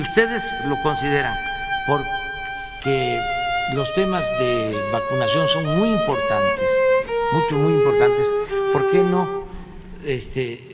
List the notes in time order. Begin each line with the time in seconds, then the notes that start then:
0.00 G5
2.83 F5
3.75 D#5
4.72 C#5
5.64 D#5
6.12 C#5
6.57 C5
7.07 A#4
7.52 G#4
8.49 G4